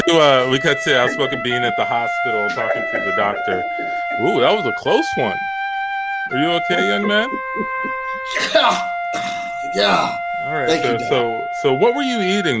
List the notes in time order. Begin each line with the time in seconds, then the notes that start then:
0.00 E5
1.49 F5
2.55 E5
3.34 F5
4.85 G5
6.30 F5
7.02 C5
8.54 F5